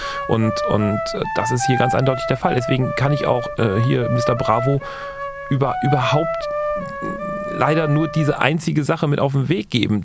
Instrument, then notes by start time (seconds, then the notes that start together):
flute
0.00 C#5
0.40 D5
0.78 E5
1.22 A5
1.59 G5
1.99 E5
2.40 F#5
2.58 E5
2.80 D5
3.57 C#5
3.99 D5
4.36 E5
4.79 C#5
5.61 F#5
6.01 E5
6.41 D5
6.80 C#5
7.18 D5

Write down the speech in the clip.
Und, und äh, das ist hier ganz eindeutig der Fall. Deswegen kann ich auch äh, hier Mr. Bravo über, überhaupt leider nur diese einzige Sache mit auf den Weg geben.